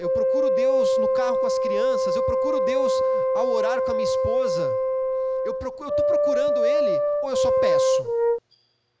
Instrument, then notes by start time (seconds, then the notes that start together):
horn
0.00 C5
5.86 D5
7.30 C5
8.04 A#4